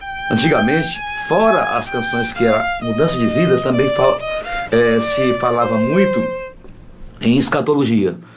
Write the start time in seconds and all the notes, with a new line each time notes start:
0.00 G5
0.93 G#5
1.85 G5
2.34 F5
2.81 D#5
3.72 D5
4.19 D#5
4.44 F5
4.71 D5
5.60 C5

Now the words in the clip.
antigamente, fora as canções que era mudança de vida, também fal- eh, se falava muito em escatologia.